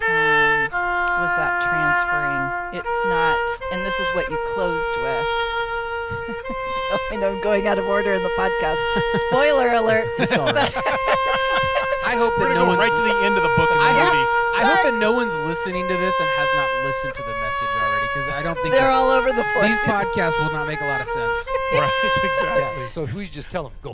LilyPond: \new Staff \with { instrumentName = "oboe" } { \time 4/4 \tempo 4 = 84 a'4 f'2. | ais'4 c''4 ais'2~ | ais'4 c''4 ais'2~ | ais'2. c''4~ |
c''4 ais'2.~ | ais'2 c''2 | cis''2 b'8 ais'8 gis'4 | ais'4 gis'8 ais'8 c''2 | }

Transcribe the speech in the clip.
um, was that transferring. It's not, and this is what you closed with. so I know I'm going out of order in the podcast. Spoiler alert. It's all right. I hope We're that gonna no go one's right to the end of the book in the I, movie. I hope that no one's listening to this and has not listened to the message already because I don't think They're this- all over the place. these podcasts will not make a lot of sense. right. Yeah. Exactly. So we just tell them go